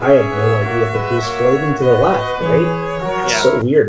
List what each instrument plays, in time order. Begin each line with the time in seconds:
0.00 double bass C#4, trombone G#4, oboe C#5, violin E5
0.31 double bass B3
0.63 double bass A#3, trombone F#4
0.92 double bass G#3, oboe B4
1.21 double bass A#3, oboe C#5
1.80 double bass B3, oboe B4, violin D#5
2.40 double bass E3, trombone G#4, violin C#5
3.00 double bass F#3, trombone F#4, oboe A#4
3.33 trombone E4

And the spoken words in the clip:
I have no idea, but he was flailing to the left, right? That's yeah. so weird.